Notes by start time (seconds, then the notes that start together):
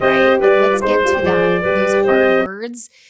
0.00 C4 G4 C5 D#5
0.40 G3 B4 D5
0.72 F4
0.81 G#3 D#4 C5
1.03 G3 F4
1.13 G4
1.21 F3 G#4 D5
1.62 G3 G4 B4
2.03 C4 C5 D#5